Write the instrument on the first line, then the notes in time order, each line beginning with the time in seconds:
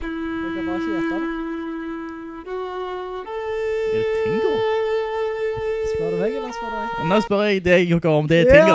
violin
0.01 E4
2.44 F#4
3.25 A4
6.48 A#4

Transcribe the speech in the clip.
Dere har bare ikke gjettet det. Er det Tingle? Spør du meg, eller spør du deg? Nå spør jeg deg Jokker, om det er Tingle.